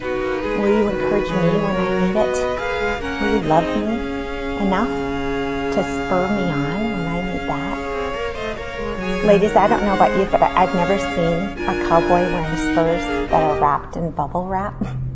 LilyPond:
<<
  \new Staff \with { instrumentName = "violin" } { \time 4/4 \tempo 4 = 140 b'2. cis''4~ | cis''4 dis''4 f''4 fis''4 | dis''4 f''2.~ | f''1~ |
f''1~ | f''4 gis''4 fis''2 | f''2. gis''4~ | gis''4 fis''4 f''4 dis''4 | }
  \new Staff \with { instrumentName = "violin" } { \time 4/4 fis'4 gis'8 ais'8 b'2 | ais'4 b'2 ais'4 | gis'1~ | gis'1~ |
gis'2 cis''4. dis''8 | cis''2~ cis''8 c''16 ais'16 c''4 | cis''2. ais'4~ | ais'2~ ais'8 gis'8 g'4 | }
  \new Staff \with { instrumentName = "viola" } { \time 4/4 dis'2 fis'4 gis'4 | fis'2 gis'4 cis'4 | dis'4 cis'2.~ | cis'1~ |
cis'2 gis'4 ais'8 c''8 | ais'4 gis'4 ais'8 fis'8 dis'8 gis'8~ | gis'2. f'4~ | f'4 dis'4 d'4 dis'8 g'8 | }
  \new Staff \with { instrumentName = "cello" } { \time 4/4 b8 ais8 gis4 dis4 e4 | fis4 b4 ais8 gis8 ais4 | c'4 cis'2 cis4~ | cis1~ |
cis4 cis'4. c'8 ais8 a8 | ais8 gis8 fis8 f8 dis4 gis4 | cis'2. d'4~ | d'4 dis'4 ais4 c'8 ais8 | }
>>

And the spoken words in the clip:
Will you encourage me when I need it? Will you love me enough to spur me on when I need that? Ladies, I don't know about you, but I've never seen a cowboy wearing spurs that are wrapped in bubble wrap.